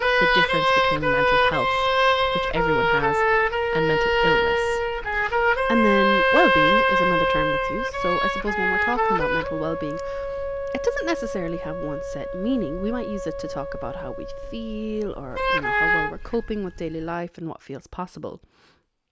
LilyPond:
\new Staff \with { instrumentName = "oboe" } { \time 4/4 \tempo 4 = 119 b'4 c''4 b'4 c''4~ | c''4 ais'4 a'4 ais'4~ | ais'2 gis'8 ais'8 c''4~ | c''2.~ c''8. cis''16~ |
cis''8. gis'4 a'8 b'8 cis''4~ cis''16~ | cis''1~ | cis''1~ | cis''2~ cis''8 c''8 gis'4 | }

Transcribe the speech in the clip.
the difference between mental health which everyone has, and mental illness. And then well being is another term that's used. So I suppose when we're talking about mental well being, it doesn't necessarily have one set meaning. We might use it to talk about how we feel or, you know, how well we're coping with daily life and what feels possible.